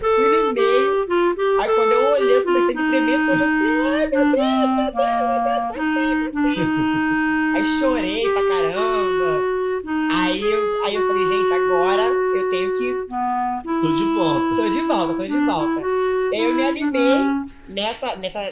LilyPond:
\new Staff \with { instrumentName = "clarinet" } { \time 4/4 \tempo 4 = 110 a'4 g'4 f'8 g'8 a'4 | g'8 f'8 dis'2~ dis'8 d'8 | c'4 ais4. dis'4 d'8 | dis'2. g'4 |
fis'2 dis'4 gis'4 | fis'1 | b4 e'2. | d'8 e'8 fis'4 e'8. d'16 cis'4 | }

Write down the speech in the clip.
fui no e-mail. Aí quando eu olhei, eu comecei a me tremer toda assim. Ai, meu Deus, meu Deus, meu Deus, passei, passei. aí chorei pra caramba. Aí eu, aí eu falei, gente, agora eu tenho que Tô de volta. tô de volta, tô de volta. E aí eu me animei nessa, nessa,